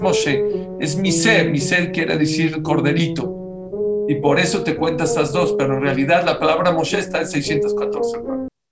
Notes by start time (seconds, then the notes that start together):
0.00 A3
0.26 G#3
0.51 F#3
1.05 E3
1.58 F#3
2.10 D#3
2.65 E3
3.20 F#3
3.71 G#3
4.22 A#3
4.76 B3
5.05 A#3
5.31 G#3
5.83 F#3
6.39 C#4
6.90 F#3
7.46 G#3
7.96 A#3
8.25 C4